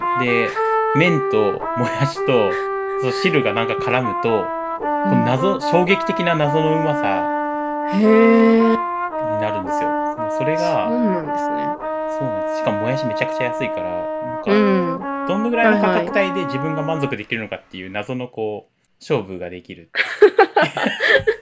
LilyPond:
\new Staff \with { instrumentName = "trombone" } { \time 4/4 \tempo 4 = 112 f'8 g'8 a'4 g'4 e'4 | g'2.~ g'8 f'8 | e'4 d'4 c'8 d'8 e'4 | d'2. c'4 |
f'4 dis'4 d'4 dis'4~ | dis'4 d'4 dis'2~ | dis'2. c'4 | cis'4 dis'4 cis'2 | }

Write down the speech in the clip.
で、麺ともやしと、そう汁がなんか絡むと、こう謎、衝撃的な謎のうまさへえ。になるんですよ。もうそれがそ、うなんですね。そうなんです。しかももやしめちゃくちゃ安いから、なんかう、ん。どのぐらいの価格帯で自分が満足できるのかっていう謎のこう、勝負ができる。